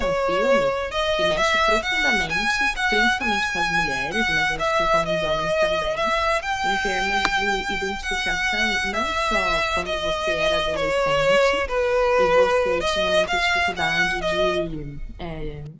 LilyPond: \new Staff \with { instrumentName = "violin" } { \time 4/4 \tempo 4 = 131 cis''2 dis''4 e''4 | fis''4 gis''4 fis''4 gis''4~ | gis''4 fis''4 e''4 dis''4~ | dis''4 e''4 g''2~ |
g''4. fis''2 e''8~ | e''4. dis''2 cis''8~ | cis''4. b'2~ b'8 | dis''4 f''4 fis''4 dis''4 | }